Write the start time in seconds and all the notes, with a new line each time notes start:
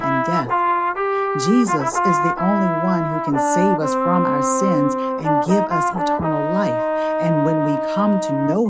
0.00 E4
0.50 F4
0.95 G4
1.67 F4
1.80 E4
1.94 F4
2.37 E4
3.34 D4
3.80 C4
5.23 D4
5.48 D#4
5.70 F4
5.97 D4
6.23 D#4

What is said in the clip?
and death. Jesus is the only one who can save us from our sins and give us eternal life. And when we come to know